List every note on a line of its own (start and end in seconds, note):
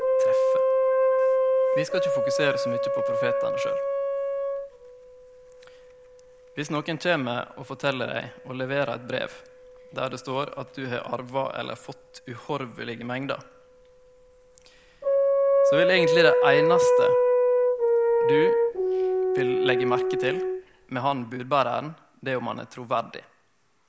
0.00 1.87 C5
1.89 4.70 C#5
4.70 15.01 B4
15.02 15.94 C#5
15.94 17.78 B4
17.78 18.72 A#4
18.75 20.62 F#4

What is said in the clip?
treffe. Vi skal ikke fokusere så mye på profetene sjøl. Hvis noen kommer og forteller deg og leverer et brev der det står at du har arva eller fått uhorvelige mengder, så vil egentlig det eneste du vil legge merke til med han budbæreren, det er om han er troverdig.